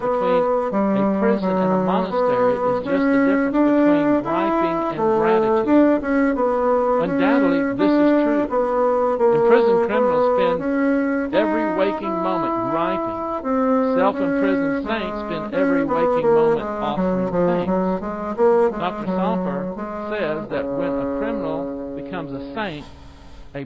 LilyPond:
\new Staff \with { instrumentName = "bassoon" } { \time 4/4 \tempo 4 = 85 b4 g4 fis4 b4 | cis'4 d'4 e'4 a4 | d'8 cis'8 b4 cis'4 d'4 | b4 ais4 b4 cis'4 |
dis'4 e'2 c'4 | cis'4 gis4 cis'8 b8 ais8 gis8 | fis8 f8 fis8 gis8 ais8 gis8 fis4 | gis4 cis2. | }